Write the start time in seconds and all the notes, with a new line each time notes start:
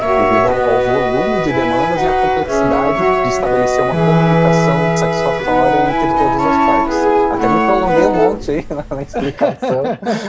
0.00 A#3 F#4 C#5 E5
0.48 B3 B4 D#5
1.47 E4 G#5
1.94 D#4 F#4 F#5
2.45 C#4 G#4 E5
2.70 C#5
2.94 F#3 F#4
3.42 B3 B4 D#5
3.91 E3 G#4 E5
5.42 B3 D#4 F#5
5.86 E4 G#5
6.16 D#4
6.37 C#4 C#5 A5
6.86 B3 G#4 G#5
7.36 A3 C#5 F#5
7.84 B3 D#4 B4
8.13 A4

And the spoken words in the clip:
Devido ao, ao volume de demandas e à complexidade de estabelecer uma comunicação satisfatória entre todas as partes. Até me prolonguei um monte aí na, explicação.